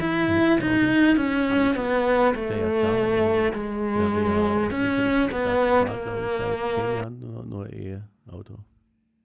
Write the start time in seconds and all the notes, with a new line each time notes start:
0.00 E4
0.60 D#4
1.17 C#4
1.75 B3
2.35 A3
3.52 G#3
4.70 C#4
5.31 B3
5.87 A#3